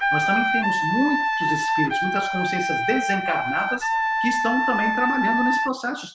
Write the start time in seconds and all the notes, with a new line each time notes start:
0.00 G5
0.63 A5
1.90 G5
3.80 A5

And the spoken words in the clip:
Nós também temos muitos espíritos, muitas consciências desencarnadas que estão também trabalhando nesse processo de